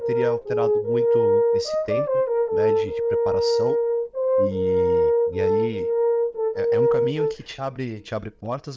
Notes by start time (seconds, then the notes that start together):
0.00 A#4
0.45 G#4
0.83 A#4
1.65 D#5
1.88 D5
2.07 C5
2.27 A#4
2.47 A4
2.87 A#4
4.13 C5
4.51 A#4
5.32 A4
5.71 A#4
6.34 A4
6.54 A#4
7.15 A4